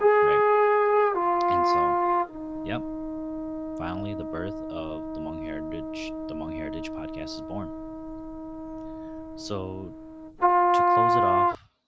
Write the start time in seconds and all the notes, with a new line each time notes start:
0.00 G#4
1.14 F4
2.27 D#4
10.40 F4